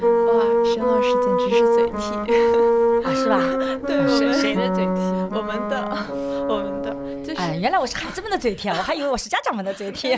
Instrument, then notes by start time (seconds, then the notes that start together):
bassoon
0.00 A#3
0.79 B3
1.49 A#3
1.92 G#3
2.26 A#3
3.02 C4
3.82 C#4
4.53 F#3
5.29 G#3
6.05 C#3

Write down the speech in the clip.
哇，沈老师简直是嘴替。啊，是吧？对我们谁的嘴替？我们的，我们的，就是原来我是孩子们的嘴替，我还以为我是家长们的嘴 替。